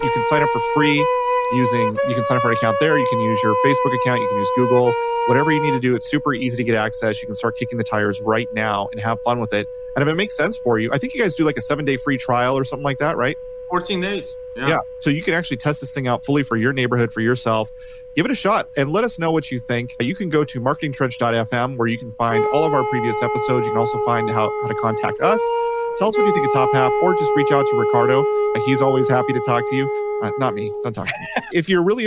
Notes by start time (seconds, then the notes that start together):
0.00 A#4
0.95 B4
1.94 C#5
2.88 B4
4.83 A#4
5.81 B4
22.29 G#4
25.17 A#4
26.10 G#4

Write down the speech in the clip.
You can sign up for free using you can sign up for an account there. You can use your facebook account. You can use google. Whatever you need to do it's super easy to get access. You can start kicking the tires right now and have fun with it. And if it makes sense for you i think you guys do like a seven day free trial or something like that right? 14 days. Yeah. yeah. So you can actually test this thing out fully for your neighborhood, for yourself. Give it a shot and let us know what you think. You can go to marketingtrench.fm where you can find all of our previous episodes. You can also find how, how to contact us. Tell us what you think of TopHap or just reach out to Ricardo. He's always happy to talk to you. Uh, not me. Don't talk to me. if you're really